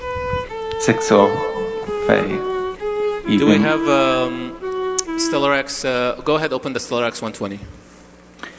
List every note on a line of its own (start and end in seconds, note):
0.00 0.46 B4
0.49 1.86 A4
1.86 2.29 G#4
2.29 2.75 F#4
2.79 3.24 G#4
3.24 4.60 E4
4.60 5.05 F#4
5.05 5.51 E4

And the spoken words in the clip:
6 very even. Do we have um, Stellarex? Uh, go ahead, open the Stellarex 120.